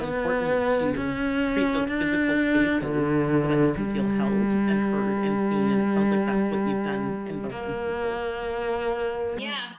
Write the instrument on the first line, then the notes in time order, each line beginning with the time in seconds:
cello
0.00 B3
0.96 C#4
1.87 D4
2.81 D3
3.76 G3
7.50 A#3